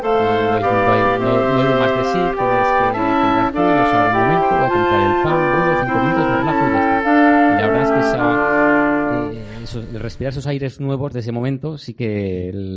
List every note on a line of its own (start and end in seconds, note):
0.00 0.60 A3
0.00 0.58 A4
0.00 0.60 C5
0.00 1.19 F5
0.59 1.18 B3
0.59 2.92 G4
0.59 1.20 D5
1.18 2.34 C4
1.18 2.36 C5
1.18 2.03 E5
2.03 2.32 F5
2.36 2.95 B3
2.36 2.93 D5
2.36 2.92 G5
2.92 3.52 C#4
2.92 3.52 E4
2.92 3.51 E5
2.92 3.50 A5
3.52 4.10 D4
3.52 4.11 A4
3.52 4.40 D5
3.52 4.13 F5
4.11 4.69 E4
4.11 4.66 G4
4.11 4.68 G5
4.40 5.27 C5
4.66 5.82 F4
4.66 5.27 F4
4.66 5.27 A5
5.27 5.85 B3
5.27 5.85 D5
5.27 6.41 G5
5.86 6.44 C4
5.86 7.01 E4
5.86 6.14 C5
6.14 6.43 A#4
6.41 7.03 C#4
6.41 7.89 A4
6.41 6.70 A5
6.72 7.02 G5
7.01 7.60 D4
7.01 7.57 D4
7.01 7.60 F5
7.57 8.16 A3
7.57 8.16 C#4
7.57 8.18 E5
7.89 8.17 G4
8.16 9.35 D3
8.16 9.32 D4
8.16 9.33 F4
8.16 9.34 D5